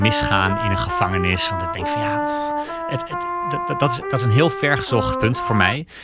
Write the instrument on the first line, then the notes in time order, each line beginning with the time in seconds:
trombone
0.00 D4
0.46 E4
0.88 F4
1.10 G4
1.34 E4
1.80 D4
2.67 E4
3.11 F4
4.01 G4
4.87 C4
5.32 F4